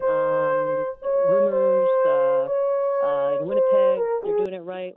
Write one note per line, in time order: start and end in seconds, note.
0.00 0.98 C5
1.02 1.51 C#5
1.51 2.47 C5
2.47 3.46 C#5
3.47 3.96 C5
3.96 4.21 A#4
4.23 4.46 G#4